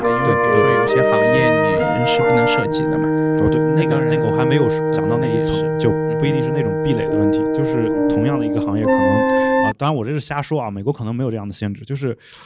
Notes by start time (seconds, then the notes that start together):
0.00 A#3 F4 A#4 D5
0.47 G#3
0.87 G3 D#4 D#5
1.33 D#3
1.77 A#3 F5
2.23 D4
2.63 D#3 D#4 G5
7.08 D#4
7.93 D4
8.81 C4 C5
8.87 A5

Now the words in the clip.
的，因为比如说有些行业你是不能涉及的嘛。哦，对，那个那个我还没有讲到那一层，就不一定是那种壁垒的问题，就是同样的一个行业，可能啊，当然我这是瞎说啊，美国可能没有这样的限制，就是